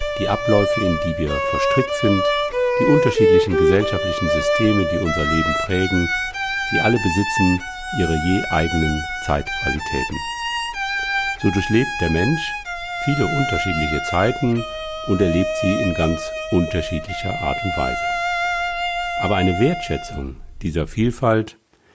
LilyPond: \new Staff \with { instrumentName = "violin" } { \time 4/4 \tempo 4 = 95 d''2 cis''4 d''4 | b'4 a'8 g'8 d''2 | e''4 fis''4 g''4 a''4 | fis''2. g''8 a''8 |
ais''4 g''4 gis''2 | f''2. dis''4~ | dis''2. f''4~ | f''1 | }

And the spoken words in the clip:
die Abläufe, in die wir verstrickt sind, die unterschiedlichen gesellschaftlichen Systeme, die unser Leben prägen, sie alle besitzen ihre je eigenen Zeitqualitäten. So durchlebt der Mensch viele unterschiedliche Zeiten und erlebt sie in ganz unterschiedlicher Art und Weise. Aber eine Wertschätzung dieser Vielfalt,